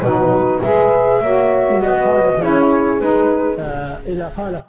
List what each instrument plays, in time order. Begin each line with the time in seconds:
0.00 double bass B2, saxophone D#4, horn F#4, flute B4
0.61 double bass G#3, saxophone G#4, horn B4, flute E5
1.21 double bass A#3, saxophone F#4, horn C#5
1.81 double bass B3, horn B4, flute D#5
2.38 double bass C#4, saxophone E4, horn G#4, flute C#5
3.00 double bass G#3, saxophone D#4, flute B4